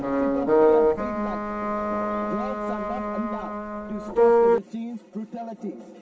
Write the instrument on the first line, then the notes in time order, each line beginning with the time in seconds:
bassoon
0.00 C#3
0.45 D#3
0.96 G#3
4.15 A#3